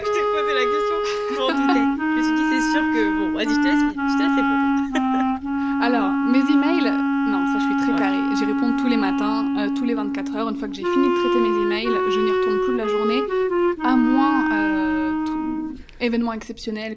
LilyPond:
\new Staff \with { instrumentName = "clarinet" } { \time 4/4 \tempo 4 = 122 gis'2. cis'4 | dis'2. d'4 | cis'2 c'4 cis'4~ | cis'1~ |
cis'1~ | cis'2 f'2 | fis'2 gis'4 fis'8 f'8 | dis'1 | }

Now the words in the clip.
que je t'ai posé la question. Je m'en doutais. Je me suis dit, c'est sûr que bon, vas-y, je te laisse, je te laisse répondre. Alors, mes emails, non, ça je suis très carré. J'y réponds tous les matins, euh, tous les 24 heures. Une fois que j'ai fini de traiter mes emails, je n'y retourne plus de la journée, à moins euh, événement exceptionnel